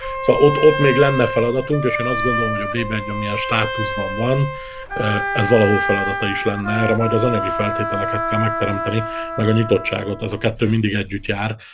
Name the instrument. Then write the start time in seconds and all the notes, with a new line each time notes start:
oboe
0.00 C5
1.71 D5
2.76 C5
4.89 G4
6.63 F4
6.98 E4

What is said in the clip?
Szóval ott, ott még lenne feladatunk, és én azt gondolom, hogy a BB1 amilyen státuszban van, ez valahol feladata is lenne. Erre majd az anyagi feltételeket kell megteremteni, meg a nyitottságot. Ez a kettő mindig együtt jár,